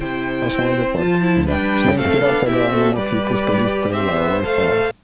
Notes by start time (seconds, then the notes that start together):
0.00 C3 E4 C5 G5
0.51 C4
0.97 F3 F4 A5
1.21 E4
1.45 G3 D4 B4 G5
1.96 A3 C4 A4 F5
2.21 B3 D4
2.44 E4 G4 E5
2.51 C4
2.69 F#4 A4
2.93 G3 G4 B4 D5
3.91 C4 C5 E5
4.16 B3
4.43 A3 A4 F5